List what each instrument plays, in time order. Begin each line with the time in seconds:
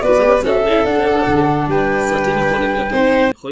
0.00 tuba B3, viola F#4, violin B4, flute D5
0.20 viola G4
0.42 tuba C#4, viola F#4, violin A4, flute E5
0.68 viola E4
0.83 tuba D4, viola D4, flute F#5
1.27 tuba D3
1.67 tuba G3, violin B4, flute G5
2.90 tuba C4, viola D#4, violin C5